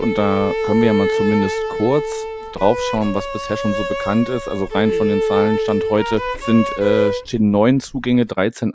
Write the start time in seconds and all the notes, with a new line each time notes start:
0.00 A4
2.57 B4
3.01 C#5
4.69 A4
5.95 A#4
6.17 B4
6.40 C#5
6.80 B4